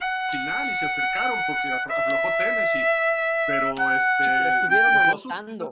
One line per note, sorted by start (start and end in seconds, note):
0.00 1.88 F#5
1.88 3.76 E5
3.77 4.70 F#5
4.70 5.13 G5